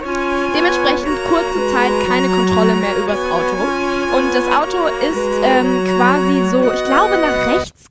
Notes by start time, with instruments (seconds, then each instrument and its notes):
0.00 cello C#4, clarinet F4, flute C#5, violin G#5
0.51 cello B3
1.04 cello A#3, clarinet F#4, violin A#5
1.54 cello G#3, flute B4
2.06 cello F#3, flute C#5
2.83 cello A#3
3.07 cello B3, violin G#5
3.58 cello C#4, clarinet F4
4.08 cello B3
4.59 cello A#3, clarinet F#4, violin A#5
5.12 cello G#3, flute B4
5.59 cello F#3, flute C#5
6.62 cello B3, flute D#5, violin F#5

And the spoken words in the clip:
dementsprechend kurze Zeit keine Kontrolle mehr übers Auto. Und das Auto ist ähm, quasi so, ich glaube, nach rechts